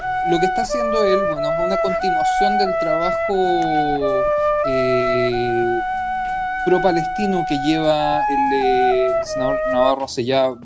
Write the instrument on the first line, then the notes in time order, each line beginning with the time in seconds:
flute
0.00 F#5
0.69 D5
1.35 E5
1.99 F#5
2.65 E5
3.32 F#5
4.00 D5
4.63 E5
5.30 F#5
7.97 G#5
8.61 F#5
8.91 E5
9.25 D#5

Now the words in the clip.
lo que está haciendo él, bueno, es una continuación del trabajo eh, pro-palestino que lleva eh, el, senador Navarro hace ya